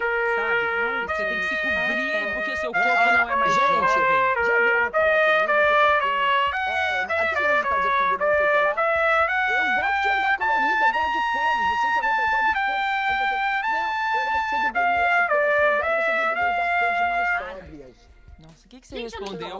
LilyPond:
\new Staff \with { instrumentName = "trumpet" } { \time 4/4 \tempo 4 = 110 ais'2 dis''2~ | dis''4 f''4 cis''4 c''4 | ais'4 dis''4 d''4 cis''4 | fis''4 e''8 d''8 cis''4 d''4 |
e''4 fis''4 g''4 a''4 | ais''2 a''4 g''4~ | g''4 a''2 f''4 | d''4 e''4 f''2 | }